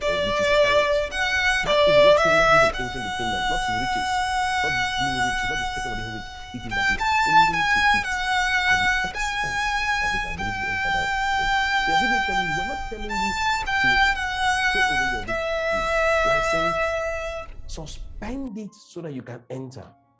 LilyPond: \new Staff \with { instrumentName = "violin" } { \time 4/4 \tempo 4 = 110 d''2 fis''4 d''4 | e''4 fis''2.~ | fis''1~ | fis''16 g''8 a''4 gis''4 fis''4~ fis''16~ |
fis''8. gis''2~ gis''16 g''4~ | g''1 | a''4 g''4 fis''2 | e''1 | }